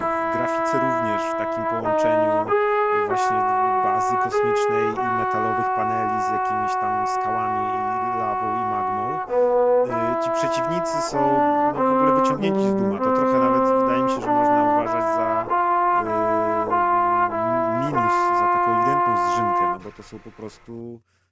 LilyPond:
\new Staff \with { instrumentName = "trombone" } { \time 4/4 \tempo 4 = 97 e'2. dis'4 | gis'4 fis'2 gis'4 | fis'1~ | fis'2. b4 |
e'2 d'4 c'4 | g4 c'2 d'4 | e'4 f'4 e'4 f'4 | e'4 f'2. | }